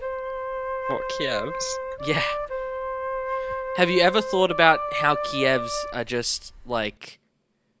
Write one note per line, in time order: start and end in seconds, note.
0.00 1.98 C5
1.98 2.48 D5
2.49 4.47 C5
4.47 5.97 D5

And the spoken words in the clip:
What Kiev's? Yeah. Have you ever thought about how Kievs are just like.